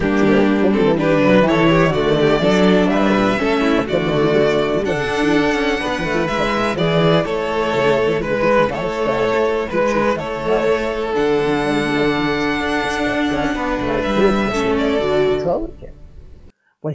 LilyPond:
<<
  \new Staff \with { instrumentName = "violin" } { \time 4/4 \tempo 4 = 124 g'4. a'8 b'4 cis''4 | d''2 e''2 | d''2 fis''2~ | fis''4 e''4 d''4 cis''4~ |
cis''4 b'4 cis''2 | b'4 cis''2 fis''4~ | fis''1~ | fis''4 e''4. d''4. | }
  \new Staff \with { instrumentName = "violin" } { \time 4/4 d'2 g'8 b'8 a'8 g'8 | fis'8 g'8 a'4 b'4 a'8 e'8 | fis'2 a'2 | b'2 gis'4 a'4~ |
a'4 b'4 a'2 | b'4 a'2.~ | a'1 | b'2 a'2 | }
  \new Staff \with { instrumentName = "viola" } { \time 4/4 ais4. c'8 d'4 e'4 | a4 d'2 cis'4 | a2 d'2~ | d'4 e'2.~ |
e'1~ | e'2. d'4~ | d'1~ | d'2 cis'4 fis'4 | }
  \new Staff \with { instrumentName = "cello" } { \time 4/4 g2~ g8 fis8 e4 | d4 fis4 g4 a4 | d2 d'4. cis'8 | b8 a8 gis4 e4 a4~ |
a4 gis4 a2 | gis4 a2 d4~ | d2 d'4. cis'8 | b8 a8 g4 a4 d4 | }
>>